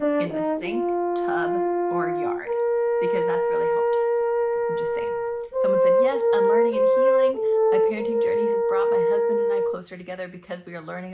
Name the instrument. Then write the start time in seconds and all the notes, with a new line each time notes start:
horn
0.00 D4
0.31 D#4
0.62 F4
2.45 A#4
5.52 C5
6.11 A#4
6.72 C5
7.34 A4
7.96 A#4